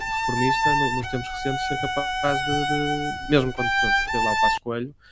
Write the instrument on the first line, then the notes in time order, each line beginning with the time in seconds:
violin
0.00 A5
1.02 F#5
3.56 G5
4.07 A5